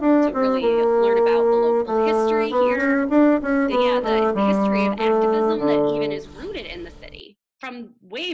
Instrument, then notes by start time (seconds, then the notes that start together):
bassoon
0.00 D4
0.33 C4
0.61 A#3
1.86 A3
2.50 B3
2.76 C#4
3.09 D4
3.42 C#4
3.69 B3
4.02 A3
4.34 G3
4.97 A3
5.57 D3